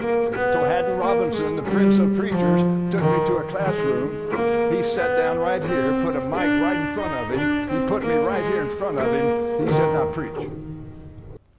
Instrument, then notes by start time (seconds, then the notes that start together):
double bass
0.00 A#3
0.35 B3
1.01 A#3
1.33 G#3
1.68 G3
2.32 F3
3.01 D#3
3.65 G#3
4.35 A#3
4.96 B3
5.67 C4
6.36 D4
6.98 D#4
7.36 D4
7.68 C4
8.03 A#3
8.32 G#3
9.01 A#3
9.70 D#3